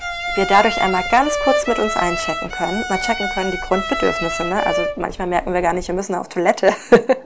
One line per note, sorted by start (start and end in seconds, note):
0.00 1.21 F5
1.21 1.62 D5
1.64 2.48 E5
2.50 3.70 F#5
3.70 4.54 E5
4.56 4.98 D5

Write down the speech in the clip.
wir dadurch einmal ganz kurz mit uns einchecken können, mal checken können die Grundbedürfnisse. Ne? Also manchmal merken wir gar nicht, wir müssen auf Toilette.